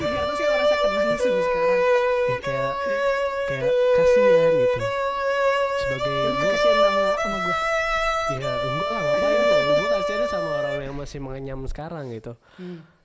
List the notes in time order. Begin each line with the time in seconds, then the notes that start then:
0.00 D5
1.19 B4
2.42 C#5
3.60 B4
4.79 C#5
5.98 D5
7.17 E5
8.41 D5